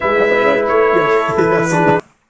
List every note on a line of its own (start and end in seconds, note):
0.00 0.69 G#3
0.00 1.69 E4
0.00 1.00 B4
0.00 0.65 E5
0.67 1.34 A3
0.67 1.35 C#5
1.01 1.69 A4
1.34 2.00 E3
1.34 2.00 B4
1.69 2.00 D4
1.69 2.00 G#4